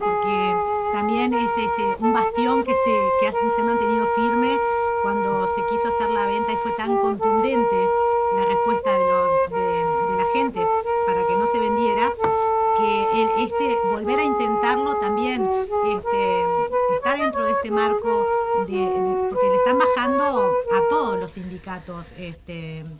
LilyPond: \new Staff \with { instrumentName = "saxophone" } { \time 4/4 \tempo 4 = 90 gis'2 ais'4 a'8 ais'8 | c''4 ais'2.~ | ais'2~ ais'16 g'8 a'8 ais'8.~ | ais'4~ ais'16 c''4 ais'4. a'16~ |
a'16 ais'2 a'4.~ a'16~ | a'16 ais'8. gis'2 fis'8 gis'8 | ais'4 b'8 cis''16 dis''16 cis''8 gis'8 ais'4 | fis'4 b'4 cis''8 b'8 ais'4 | }